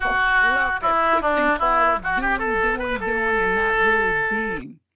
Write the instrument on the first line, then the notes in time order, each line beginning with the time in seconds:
oboe
0.00 F#4
0.81 E4
1.21 D4
1.58 E4
2.03 F#4
2.21 G4
2.38 A4
2.78 B4
3.00 A4